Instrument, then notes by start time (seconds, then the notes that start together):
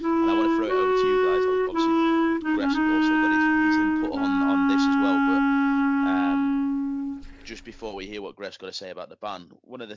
clarinet
0.00 E4
0.66 F#4
1.71 E4
2.40 D#4
2.58 C#4
2.73 D#4
4.12 C#4